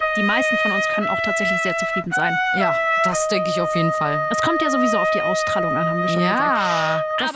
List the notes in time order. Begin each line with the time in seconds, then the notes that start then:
0.00 D#5
1.00 E5
2.10 F#5
2.59 E5
3.11 D#5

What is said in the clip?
die meisten von uns können auch tatsächlich sehr zufrieden sein. Ja, das denke ich auf jeden Fall. Es kommt ja sowieso auf die Ausstrahlung an, haben wir schon ja, gesagt.